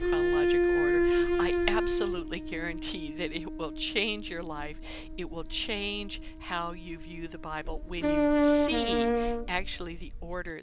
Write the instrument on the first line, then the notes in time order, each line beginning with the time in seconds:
viola
0.00 F4
2.15 D#4
8.01 D4
8.70 A#3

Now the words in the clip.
chronological order. I absolutely guarantee that it will change your life. It will change how you view the Bible when you see actually the order